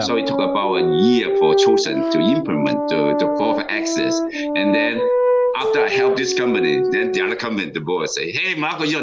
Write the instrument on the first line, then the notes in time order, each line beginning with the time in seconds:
horn
0.00 C#4
0.62 F#4
1.23 G4
1.84 E4
2.44 D4
3.70 E4
4.33 D4
4.94 B4
5.60 A4
5.90 G4
6.16 F#4